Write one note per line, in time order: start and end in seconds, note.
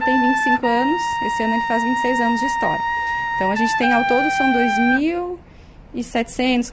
0.00 0.59 A5
0.62 3.55 A#5
3.55 3.82 A5
3.82 4.99 G5